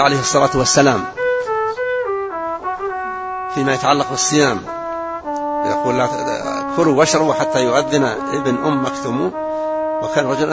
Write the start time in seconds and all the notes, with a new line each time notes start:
0.00 F#4
1.15 B4
1.45 A4
1.76 B4
2.05 G4
2.30 E4
2.63 F#4
2.78 G4
2.89 F#4
4.66 E4
5.23 D4
6.42 C#4
6.98 D#4
8.17 C#4
9.31 D#4